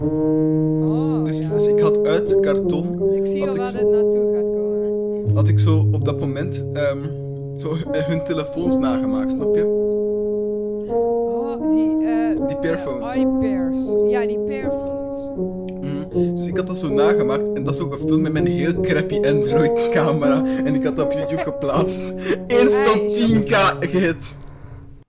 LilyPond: \new Staff \with { instrumentName = "tuba" } { \time 4/4 \tempo 4 = 80 dis2 gis4 g8 f8 | g4 gis2 gis,4 | cis2~ cis8 cis'4 c'8~ | c'8 gis2 ais4 dis'8~ |
dis'8 cis'4 c'4 gis4 cis'8~ | cis'8 fis4 f8 fis8 gis4 cis8 | dis8 f8 fis8 gis8 ais4 c'4 | cis'4 fis4 gis4 cis4 | }